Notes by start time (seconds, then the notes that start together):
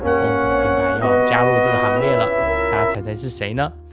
0.00 A#3 C#4 C#5 F#5
1.01 B3 F#4 B4 D#5
1.99 C#4 E4 E5
2.46 A#4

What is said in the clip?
公司品牌要加入这个行列了。大家猜猜是谁呢？